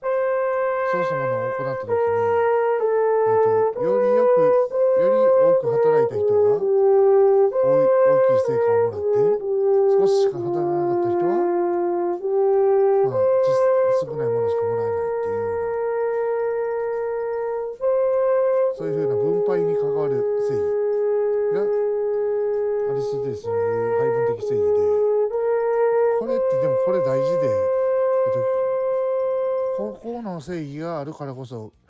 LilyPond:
\new Staff \with { instrumentName = "horn" } { \time 4/4 \tempo 4 = 64 c''2 ais'4 a'4 | b'4 c''4 ais'8 gis'8 g'4 | c''4 ais'8 gis'8 g'4 f'4~ | f'4 g'4 c''4 ais'4~ |
ais'2. c''4 | gis'1~ | gis'4 ais'4 gis'4 ais'4 | c''1 | }